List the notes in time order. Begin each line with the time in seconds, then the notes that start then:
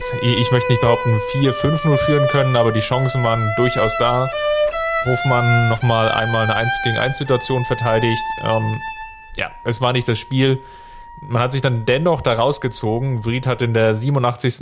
0.00 B4
1.44 D5
2.91 E5
4.32 D5
4.72 E5
5.05 F5
5.80 G5
7.25 A5
9.42 A#5